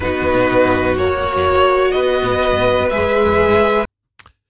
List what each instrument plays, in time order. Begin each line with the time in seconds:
0.00 cello B3, viola D#4, violin F#4 B4
0.96 cello A#3, viola F#4, violin C#5
1.91 cello B3, violin B4 D#5
2.89 cello G#3, viola G#4, violin E5